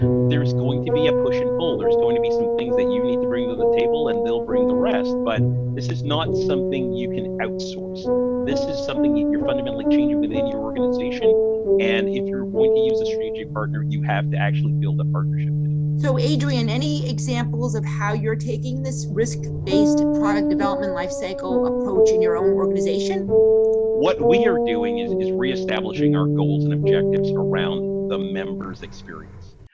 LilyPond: \new Staff \with { instrumentName = "tuba" } { \time 4/4 \tempo 4 = 67 b,4 b4 ais4 b4 | ais4 b4 b,4 fis4~ | fis4 b8 cis'8 d'8 cis'8 d'8 cis'8 | b8 a8 g4 a4 d4~ |
d1~ | d2 d'4 cis'4 | b8 a8 g4 a4 ais4 | fis4 d4 g2 | }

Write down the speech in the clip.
there's going to be a push and pull. There's going to be some things that you need to bring to the table, and they'll bring the rest. But this is not something you can outsource. This is something you're fundamentally changing within your organization. And if you're going to use a strategic partner, you have to actually build a partnership to do. So, Adrian, any examples of how you're taking this risk based product development lifecycle approach in your own organization? what we are doing is, is reestablishing our goals and objectives around the members experience